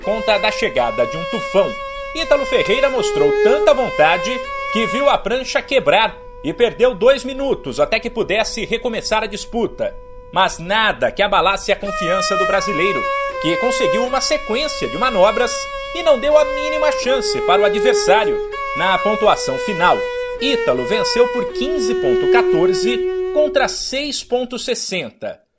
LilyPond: \new Staff \with { instrumentName = "viola" } { \time 4/4 \tempo 4 = 81 c''4 cis''2 c''4 | gis'4 c''4 cis''4 b'4~ | b'1~ | b'1 |
dis''4 cis''4 c''4 cis''4~ | cis''2 c''4 gis'4~ | gis'4 cis''4 b'4. ais'8 | b'4 fis'2. | }